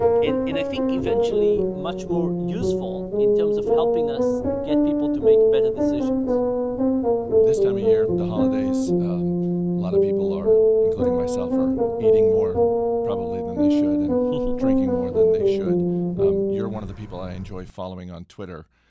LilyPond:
\new Staff \with { instrumentName = "tuba" } { \time 4/4 \tempo 4 = 115 ais8 c'8 cis'8 c'8 ais8 gis8 fis4 | f4 fis4 gis4 ais4 | b8 cis'8 d'4 a4 d'8 c'8 | b4 c'8 ais8 a8 g8 a8 f8 |
c'4 f2 g4 | a4 b4 c'8 ais8 a4 | ais2 d'4 b4 | c'8 b8 a8 g8 f4 g4 | }